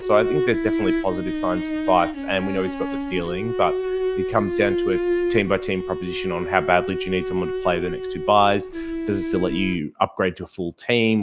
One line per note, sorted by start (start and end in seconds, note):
0.00 0.51 F#4
0.51 1.05 E4
1.05 2.14 D#4
2.14 3.23 C#4
3.25 4.34 F#4
4.34 5.43 F4
5.44 8.71 F#4
8.72 9.78 E4